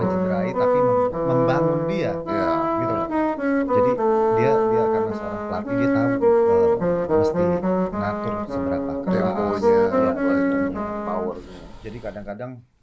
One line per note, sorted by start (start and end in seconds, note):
0.00 0.52 F#3
0.52 1.09 B3
1.11 2.24 E3
2.24 3.09 E4
3.09 3.37 D#4
3.37 3.65 C#4
3.67 3.95 B3
3.96 5.08 A3
5.08 5.64 G#3
5.64 6.20 C#4
6.20 6.76 A#3
6.80 7.07 F3
7.07 7.32 D#3
7.32 7.61 F3
7.61 7.89 F#3
7.91 8.46 G#3
8.46 9.03 C#3
9.05 9.33 F#3
9.33 9.60 G#3
9.60 9.89 A#3
9.90 10.14 C4
10.14 10.70 C#4
10.73 11.30 G#3